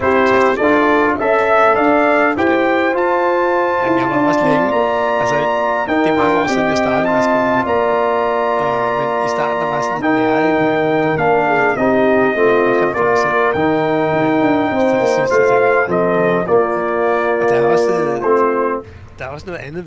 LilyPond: <<
  \new Staff \with { instrumentName = "trumpet" } { \time 4/4 \tempo 4 = 102 c''4 d''4 e''4 f''4 | g''4 a''2. | ais''2 g''2 | a''4 ais''2.~ |
ais''4 g''2 f''4 | dis''2 d''4 g''4~ | g''2 f''4 dis''4 | d''2. c''4 | }
  \new Staff \with { instrumentName = "horn" } { \time 4/4 g'4 a'4 e''4 d''4 | c''2. d''4~ | d''2 ais'4 dis''4~ | dis''4 d''2.~ |
d''4 ais'2~ ais'8 gis'8 | g'4 f'4 ais'2~ | ais'4 c''2 a'4 | f'1 | }
  \new Staff \with { instrumentName = "trombone" } { \time 4/4 e'4 f'4 a'2 | g'4 f'2.~ | f'2 dis'8 f'8 g'4 | f'1~ |
f'4 dis'2 d'4 | dis'4 c'4 f'4 dis'4~ | dis'2 f'4 c'4 | ais2. c'4 | }
  \new Staff \with { instrumentName = "tuba" } { \time 4/4 c'4 d'4 cis'4 d'4 | e'4 f'4. e'8 d'8 c'8 | ais2 dis'8 d'8 c'4~ | c'4 ais2.~ |
ais4 dis'4 dis4 ais4 | c'4 a4 ais4 dis4 | dis'8 d'8 c'8 ais8 a4 f4 | ais2. a4 | }
>>